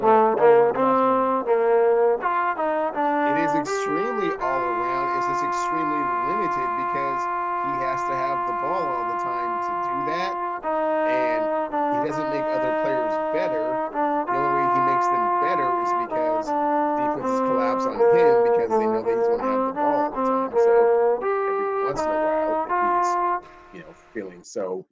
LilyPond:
\new Staff \with { instrumentName = "trombone" } { \time 4/4 \tempo 4 = 82 a8 ais8 c'4 ais4 f'8 dis'8 | d'4 g'4 f'2~ | f'1~ | f'2~ f'8 dis'4. |
d'8 dis'2~ dis'8 d'8 f'8~ | f'2 dis'8 d'4 c'8~ | c'8 ais4 a8 ais8 c'8 d'8 c'8 | ais4 g'4 dis'4 f'4 | }